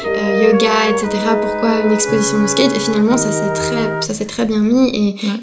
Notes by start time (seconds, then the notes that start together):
0.00 G3 A#3 A#4 D#5
0.52 C#5
1.02 G#3 D#4 G#4 B4
2.04 C#3 C#4
3.07 D#3 D#4 G4 A#4